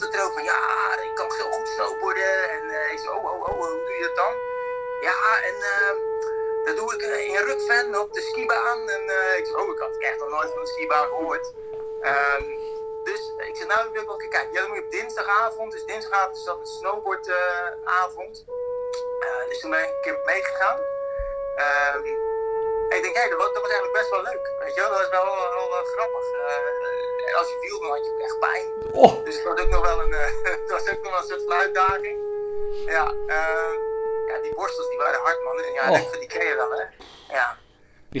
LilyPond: \new Staff \with { instrumentName = "horn" } { \time 4/4 \tempo 4 = 52 a'2. b'4~ | b'4 a'4 gis'4 a'4~ | a'4 b'4 a'2~ | a'1 |
b'4 cis''2 a'4 | b'4 cis''4 b'2 | a'2. gis'4~ | gis'4 a'4 b'4. a'8 | }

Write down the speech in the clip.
het erover van ja, ik kan heel goed snowboarden. En ik zei, oh, oh, oh, hoe doe je dat dan? Ja, en uh, dat doe ik in Rukven op de skibaan. En ik zei, oh, ik had echt nog nooit van de skibaan gehoord. Um, dus ik zei, nou wil ik wel kijken. Ja, dan moet je op dinsdagavond. Dus dinsdagavond is dat een snowboardavond. Dus toen ben ik een keer meegegaan. Um, en ik denk, hé, hey, dat, was, dat was eigenlijk best wel leuk. Weet je wel, dat was wel, wel, grappig. Uh, en als je viel, dan had je ook echt pijn. Oh. Dus dat was ook nog wel een, uh, dat was ook nog wel een soort van uitdaging. Ja, uh, ja die borstels die waren hard, man. Ja, oh. die ken je wel, hè. Ja. Die